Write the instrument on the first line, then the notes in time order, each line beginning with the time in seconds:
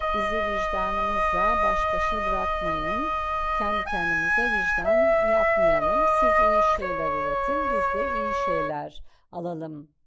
flute
0.00 D#5
3.86 G#5
4.84 E5
5.80 D#5
6.80 C#5